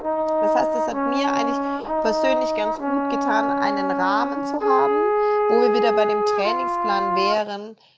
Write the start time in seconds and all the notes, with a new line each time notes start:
0.00 D#4
0.91 C#4
1.87 D#4
2.78 C#4
4.61 G#4
6.44 F4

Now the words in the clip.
Das heißt, es hat mir eigentlich persönlich ganz gut getan, einen Rahmen zu haben, wo wir wieder bei dem Trainingsplan wären.